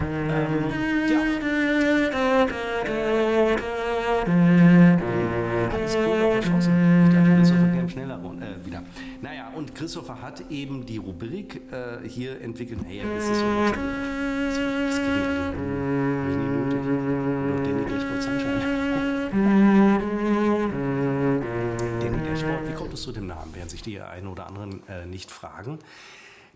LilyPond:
\new Staff \with { instrumentName = "cello" } { \time 4/4 \tempo 4 = 84 dis4 dis'4 d'4 c'8 ais8 | a4 ais4 f4 ais,4 | a4 f2 c'4~ | c'1~ |
c'2~ c'16 gis4 cis'8.~ | cis'4.~ cis'16 cis2~ cis16~ | cis4 cis'2 g4 | gis4 cis4 ais,4 dis4 | }